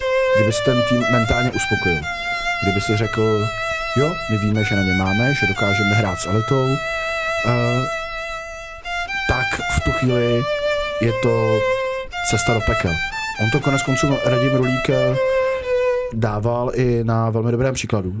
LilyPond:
\new Staff \with { instrumentName = "violin" } { \time 4/4 \tempo 4 = 119 c''4 d''4 e''8 f''8 g''4 | f''2 e''2~ | e''4 fis''4 g''4 f''4 | e''1~ |
e''4. f''8 g''4 f''8 e''8 | d''2 c''2 | f''4 e''8 g''8 a''8 g''8 f''8 e''8 | d''4 e''8 d''8 c''4 b'4 | }